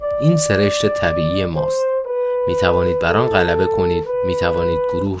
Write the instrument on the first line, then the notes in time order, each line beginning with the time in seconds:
horn
0.00 D5
1.53 C5
2.05 B4
3.06 A4
4.05 B4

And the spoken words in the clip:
این سرشت طبیعی ماست. می توانید بر آن غلبه کنید. می توانید گروه